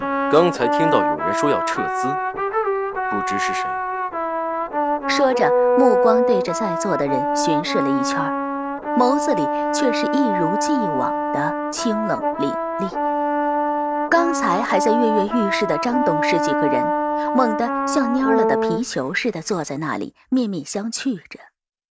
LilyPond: \new Staff \with { instrumentName = "trombone" } { \time 4/4 \tempo 4 = 102 cis'4 d'4 e'4 fis'4 | g'16 a'16 g'8 fis'2 e'4 | d'8 cis'8 b2 e'4 | d'4 cis'2 d'4~ |
d'1 | e'8. d'16 e'4 d'2 | cis'4 d'4 e'4 d'4~ | d'2 cis'4 a4 | }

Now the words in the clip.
：“刚才听到有人说要撤资。”不知是谁。说着，目光对着在座的人巡视了一圈，眸子里却是一如既往的清冷凛厉。刚才还在跃跃欲试的张董事几个人，猛地像蔫了的皮球似的坐在那里，面面相觑着。